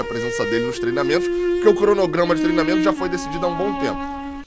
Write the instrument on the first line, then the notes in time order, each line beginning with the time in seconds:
viola
0.02 A#4
0.74 F4
2.23 D#4
2.95 C#4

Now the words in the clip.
a presença dele nos treinamentos, porque o cronograma de treinamento já foi decidido há um bom tempo.